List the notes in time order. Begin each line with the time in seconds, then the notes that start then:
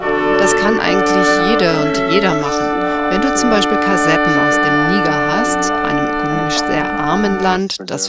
0.00 D3 F#4 A4 D5
0.81 D4 A4 D5 F#5
1.62 C#4 E5
2.44 D4 D5 F#5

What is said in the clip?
Das kann eigentlich jede und jeder machen. Wenn du zum Beispiel Kassetten aus dem Niger hast, einem ökonomisch sehr armen Land, das